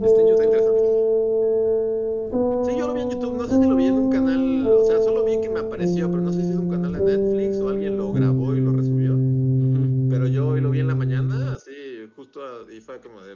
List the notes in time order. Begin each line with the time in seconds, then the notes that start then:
0.00 A3
2.32 B3
3.49 C4
4.63 A3
5.77 F3
6.98 G3
8.13 C3